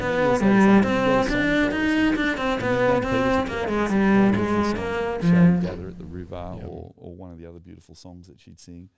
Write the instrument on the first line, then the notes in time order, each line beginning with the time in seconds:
cello
0.00 B3
0.40 G3
0.83 C4
1.28 D4
1.71 D#4
2.15 D4
2.37 C4
2.60 B3
3.03 C4
3.47 A#3
3.68 G#3
3.89 G3
4.35 G#3
4.76 A#3
5.21 F3